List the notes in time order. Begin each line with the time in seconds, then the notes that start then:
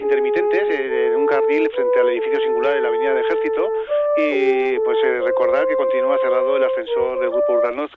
0.00 G#4
0.87 A4
1.73 B4
2.15 A4
3.88 D5
4.31 G4
4.73 A4
5.18 C5
6.87 A#4
7.13 C5
7.31 D5